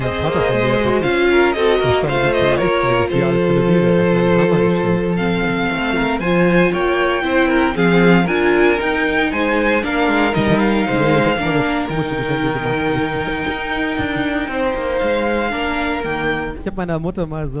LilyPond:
<<
  \new Staff \with { instrumentName = "violin" } { \time 4/4 \tempo 4 = 116 dis''2 f''4 dis''4 | f''8 dis''8 cis''4 c''2~ | c''2 f''2 | gis''4 g''2 f''4 |
gis''4 g''4 gis''4 f''4 | dis''8 f''2~ f''8 g''4~ | g''1~ | g''4 f''2 g''4 | }
  \new Staff \with { instrumentName = "violin" } { \time 4/4 c''2~ c''8 ais'8 a'8 ais'8 | c''4 ais'4 a'2~ | a'2.~ a'8 ais'8 | c''4 cis''4 c''8 ais'8 gis'4 |
ais'2 c''4 ais'4~ | ais'4 c''4 ais'2~ | ais'1 | c''2 ais'2 | }
  \new Staff \with { instrumentName = "viola" } { \time 4/4 gis'4. fis'8 f'4 fis'4 | f'1~ | f'2 c'2 | f'2 e'4 c'4 |
f'4 dis'2 d'4 | dis'2 d'4 dis'4~ | dis'1~ | dis'2 d'4 ais4 | }
  \new Staff \with { instrumentName = "cello" } { \time 4/4 c'8 ais8 gis4 cis'4 c'8 ais8 | a4 ais4 f2~ | f2. a4 | f4 ais4 c'4 f4 |
d'4 dis'4 gis4 ais8 gis8 | g4 gis4 ais4 dis4~ | dis2 dis'4 d'4 | c'8 ais8 gis4 ais4 dis4 | }
>>